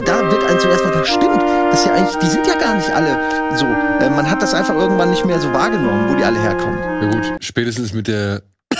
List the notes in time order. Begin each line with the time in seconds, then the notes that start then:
0.00 C4 G4 C5 D#5
1.05 D4 F4 A#4 F5
2.09 D#4 G5
2.15 D#4
3.69 D4
4.21 C4 C5
4.76 A#3
5.26 G#3 F4 G#5
5.80 G3
6.34 F3
6.83 D#4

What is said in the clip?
Und da wird einem zuerst mal gedacht, stimmt, das ist ja eigentlich, die sind ja gar nicht alle so. Äh, man hat das einfach irgendwann nicht mehr so wahrgenommen, wo die alle herkommen. Ja gut, spätestens mit der,